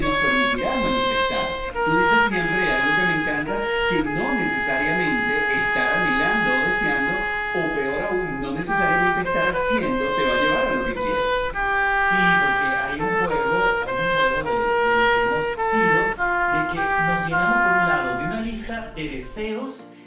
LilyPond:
\new Staff \with { instrumentName = "oboe" } { \time 4/4 \tempo 4 = 104 cis''4 c''2 ais'4 | gis'2 ais'4 gis'4~ | gis'1~ | gis'2. g'4 |
c''8 b'8 c''2 b'4 | g'2~ g'8 a'8 ais'4 | c''4 ais'2 a'4 | f'4 g'4 f'2 | }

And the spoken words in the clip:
nos permitirán manifestar. Tú dices siempre algo que me encanta, que no necesariamente estar anhelando o deseando, o peor aún, no necesariamente estar haciendo te va a llevar a lo que quieres. Sí, porque hay un juego, hay un juego de, de lo que hemos sido, de que nos llenamos por un lado de una lista de deseos